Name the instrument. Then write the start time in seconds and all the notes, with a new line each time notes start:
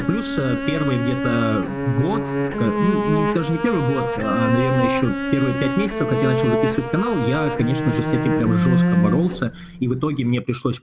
cello
0.00 C#4
1.66 C#3
2.53 G#3
3.36 A#3
4.21 C4
5.04 C#4
5.90 A3
6.74 A#3
7.59 D#3
8.44 F3